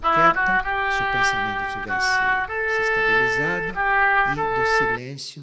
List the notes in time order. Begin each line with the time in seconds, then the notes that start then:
0.03 E4
0.34 F#4
0.62 G4
1.87 F#4
2.48 A4
3.74 G4
4.36 A4